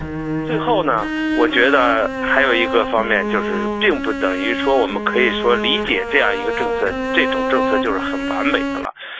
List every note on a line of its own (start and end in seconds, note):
0.00 0.98 D#3
1.01 1.49 D#4
1.49 1.98 C#4
1.98 2.96 C4
2.96 3.91 G#3
3.91 4.89 C#4
4.89 5.87 G#3
5.87 6.86 A#3
6.89 7.86 C4
7.86 8.84 C#4